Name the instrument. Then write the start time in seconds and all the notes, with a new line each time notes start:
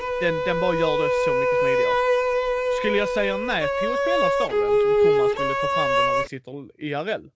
violin
0.00 B4
3.59 C#5
4.50 G#4
5.36 C#5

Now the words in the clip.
Den, den bara gör det så mycket smidigare. Skulle jag säga nej till att spela Star Realms om Thomas ville ta fram den när vi sitter IRL?